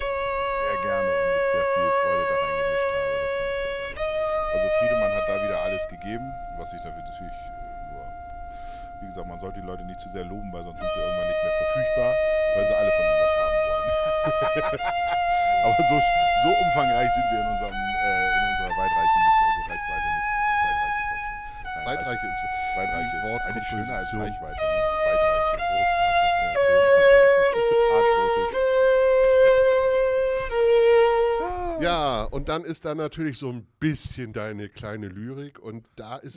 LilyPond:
\new Staff \with { instrumentName = "violin" } { \time 4/4 \tempo 4 = 61 cis''1 | dis''2 f''2~ | f''2. dis''4~ | dis''2. f''4~ |
f''2 fis''4 a''4 | gis''2 fis''2~ | fis''4 dis''4 f''4 cis''4 | ais'4 c''2 ais'4 | }